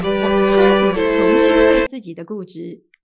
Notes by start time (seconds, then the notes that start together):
0.00 G3 G4 B4 D5
0.94 A3 E4 A4 C5